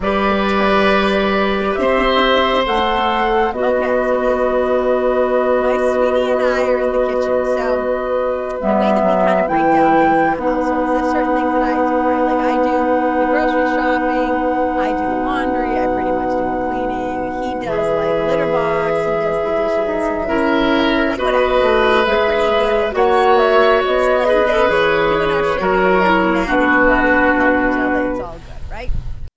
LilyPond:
<<
  \new Staff \with { instrumentName = "flute" } { \time 4/4 \tempo 4 = 68 d''2 e''4 fis''4 | dis''1~ | dis''4.~ dis''16 e''4 g''4 fis''16~ | fis''1~ |
fis''1 | e''1 | dis''4 e''4 fis''8 e''8 dis''4 | cis''2 b'2 | }
  \new Staff \with { instrumentName = "oboe" } { \time 4/4 b'2 c''2 | b'1~ | b'1~ | b'1~ |
b'1~ | b'2. ais'4 | b'2 cis''4. b'8~ | b'4 ais'4 fis'2 | }
  \new Staff \with { instrumentName = "clarinet" } { \time 4/4 g'2. a'4 | fis'1~ | fis'4.~ fis'16 b4 e'4 dis'16~ | dis'1~ |
dis'1 | gis'2. e'4 | fis'4 gis'4 fis'4. gis'16 a'16 | gis'4 fis'8 e'8 d'2 | }
  \new Staff \with { instrumentName = "bassoon" } { \time 4/4 g2 c'4 a4 | b1~ | b4.~ b16 g8 fis8 e4 b16~ | b1~ |
b4 b,2. | e2 e'8 dis'8 cis'4 | b8 a8 gis4 ais4 b4 | e4 fis4 b4 b,4 | }
>>